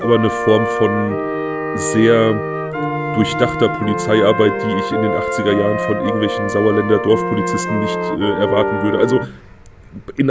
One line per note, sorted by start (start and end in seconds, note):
0.00 1.09 A#3
0.00 1.08 F4
0.00 3.80 A#4
0.00 1.09 D5
1.08 2.72 D#3
1.08 2.72 G4
1.08 2.72 D#5
2.72 3.27 D3
2.72 7.63 F4
2.72 3.81 F5
3.27 3.82 D#3
3.80 4.37 F3
3.80 4.35 A4
3.80 4.90 C5
4.37 4.90 G3
4.37 4.90 A#4
4.90 5.44 A3
4.90 6.54 C5
4.90 5.45 F5
5.45 5.99 F3
5.45 6.01 D#5
6.02 7.07 A#3
6.02 7.08 D5
6.55 7.64 A#4
7.07 8.17 F3
7.07 8.17 C5
7.64 8.18 D#4
7.64 8.19 A4
8.18 9.27 G3
8.18 9.27 D4
8.18 9.29 G4
8.18 9.29 A#4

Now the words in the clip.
aber eine Form von sehr durchdachter Polizeiarbeit, die ich in den 80er Jahren von irgendwelchen Sauerländer Dorfpolizisten nicht äh, erwarten würde. Also in